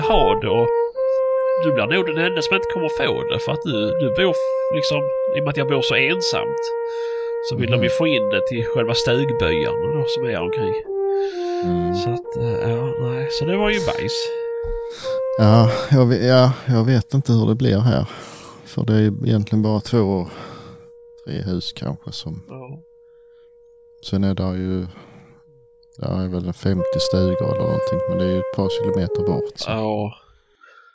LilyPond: \new Staff \with { instrumentName = "horn" } { \time 4/4 \tempo 4 = 65 a'8 ais'8 c''4 ais'2 | c''2 ais'2~ | ais'16 c''4 ais'2 a'8 g'16~ | g'16 f'4 ais'2~ ais'8.~ |
ais'16 c''4 ais'2~ ais'8.~ | ais'1~ | ais'1~ | ais'4 c''2 ais'8 gis'8 | }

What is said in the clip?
ha det och du blir nog den enda som inte kommer få det för att du, du bor liksom, i och med att jag bor så ensamt. Så vill de ju Mhm. få in det till själva stugbyarna då som är omkring. Mm. Så att, eh, ja, nej, så det var ju bajs. Ja, jag ja, jag vet inte hur det blir här. För det är egentligen bara två, tre hus kanske som... Ja. Sen är det ju... Det är väl en 50 stugor eller någonting. Men det är ju ett par kilometer bort. Så Ja.